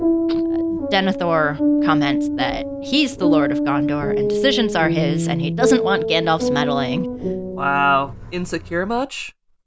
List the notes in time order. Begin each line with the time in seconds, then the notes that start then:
0.00 E4
0.79 C#4
1.57 D4
2.37 C#4
3.20 D4
4.01 G#3
4.79 E3
5.58 A3
6.39 B3
7.22 F#3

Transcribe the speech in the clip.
Uh, Denethor comments that he's the Lord of Gondor and decisions are his, and he doesn't want Gandalf's meddling. Wow. Insecure much?